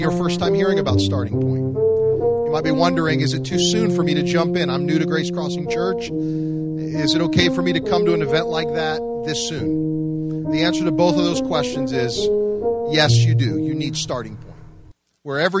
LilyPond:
\new Staff \with { instrumentName = "tuba" } { \time 4/4 \tempo 4 = 138 f4 g4 g,4 c4 | a4 ais4 c'4 c4 | f1~ | f4 ais4 dis2 |
dis'4 c'4 gis4 ais4~ | ais2 dis2 | dis'4. d'8 c'8 b8 c'8 ais8 | gis4 ais4 ais,4 dis4 | }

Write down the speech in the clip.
your first time hearing about Starting Point. You might be wondering, is it too soon for me to jump in? I'm new to Grace Crossing Church. Is it okay for me to come to an event like that this soon? The answer to both of those questions is yes, you do. You need Starting Point. Wherever